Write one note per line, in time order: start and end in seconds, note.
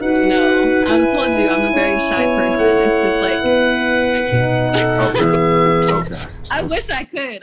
0.00 0.86 D#4
0.00 0.86 F#4
0.00 1.72 B4
0.00 0.86 F#5
0.87 1.31 E4
0.87 4.32 E4
0.87 2.58 G#5
1.31 1.72 D#4
1.72 2.15 C#4
1.72 3.42 C#5
2.16 2.57 B3
2.57 3.43 A3
2.57 5.15 F#5
3.42 4.29 B3
3.42 4.70 B4
4.31 5.15 B2
4.31 5.14 D#4
4.75 5.14 A4
5.14 6.01 E3
5.14 6.00 B3
5.14 6.00 G#4
5.14 6.04 E5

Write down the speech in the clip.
no, I'm told you I'm a very shy person. It's just like I can't. Okay. Okay. I wish I could.